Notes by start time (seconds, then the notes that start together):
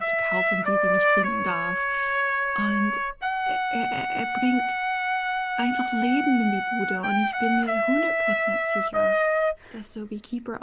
0.00 E5
0.65 D5
1.24 C#5
3.21 F#5
7.03 G5
7.33 F#5
7.66 E5
8.92 D#5